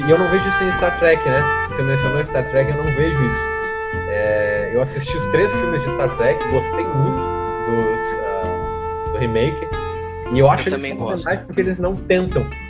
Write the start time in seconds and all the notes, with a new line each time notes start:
0.00 G4
1.12 A4
1.70 B4
2.27 A4
5.06 B4
6.16 A4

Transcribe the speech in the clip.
E eu não vejo isso em Star Trek, né? Você mencionou Star Trek, eu não vejo isso. É, eu assisti os três filmes de Star Trek, gostei muito dos, uh, do remake. E eu acho eu eles fundamentais porque eles não tentam